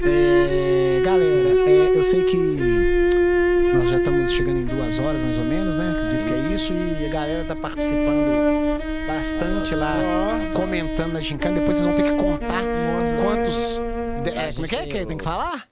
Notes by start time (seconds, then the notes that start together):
0.00 F4
0.48 F#4
2.58 F4
4.66 D#4
7.75 D4
8.78 D#4
11.39 D4
12.39 A#3